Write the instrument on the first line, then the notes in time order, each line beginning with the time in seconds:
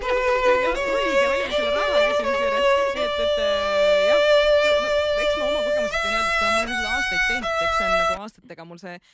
violin
0.01 B4
0.74 C#5
1.50 D5
2.23 C#5
2.96 D5
5.91 E5
6.67 F#5
7.42 E5